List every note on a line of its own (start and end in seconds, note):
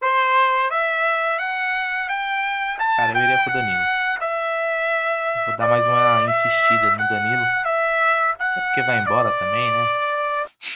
0.01 0.70 C5
0.70 1.39 E5
1.39 2.08 F#5
2.08 2.78 G5
2.79 3.14 A5
3.14 3.48 G5
3.48 4.18 F#5
4.20 5.60 E5
5.60 6.27 D5
6.27 6.96 E5
6.98 7.64 F#5
7.64 8.34 E5
8.39 9.05 F#5
9.05 10.45 D5